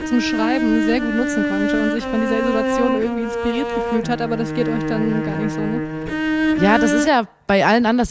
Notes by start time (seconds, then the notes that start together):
0.00 D#4
0.97 D4
1.99 C4
3.02 A#3
4.03 D#3
6.09 D#4
6.56 D4